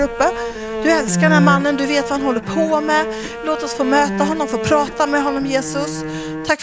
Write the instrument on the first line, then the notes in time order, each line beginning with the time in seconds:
cello
0.02 A#3
0.54 A3
1.07 F3
1.61 A#3
2.16 A3
2.43 G3
2.70 A3
3.26 A#3
3.79 A3
4.04 G3
4.33 A3
4.88 A#3
5.41 D#3